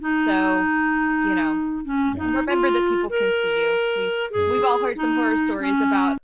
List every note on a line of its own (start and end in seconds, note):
0.00 1.84 D#4
1.84 2.15 C#4
2.16 2.47 D#4
2.47 3.09 F4
3.09 4.30 A#4
4.30 4.92 G#4
4.95 5.57 D#4
5.58 6.18 C#4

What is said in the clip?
So, you know, yeah. remember that people can see you. We right. we've all heard some horror stories about